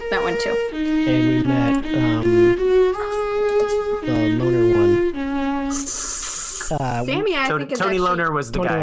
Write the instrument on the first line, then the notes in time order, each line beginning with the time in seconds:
viola
0.00 A#4
0.72 D#4
1.44 C#4
1.84 D#4
2.22 F4
2.57 F#4
2.93 G#4
4.02 D#4
4.41 F4
5.13 C#4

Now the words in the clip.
That one too. And we met um, the loner one. Uh, Sammy, I Tony, think is Tony actually- Loner was the Tony guy.